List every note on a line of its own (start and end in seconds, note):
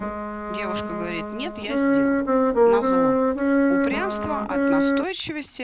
0.00 1.66 G#3
1.67 2.24 C#4
2.26 2.54 C4
2.54 2.80 A#3
2.80 3.35 C4
3.35 3.90 C#4
3.90 4.46 G#3
4.49 5.03 C#4